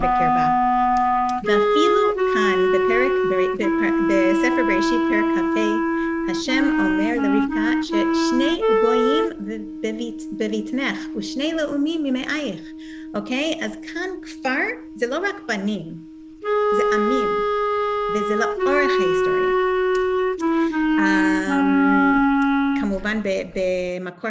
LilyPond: \new Staff \with { instrumentName = "clarinet" } { \time 4/4 \tempo 4 = 84 b2 gis'4 fis'4~ | fis'4 e'2.~ | e'4 dis'4 cis'8 dis'8 e'4 | a'4 dis'2.~ |
dis'1~ | dis'2. gis'4~ | gis'2 fis'2~ | fis'8 e'8 dis'4 cis'2 | }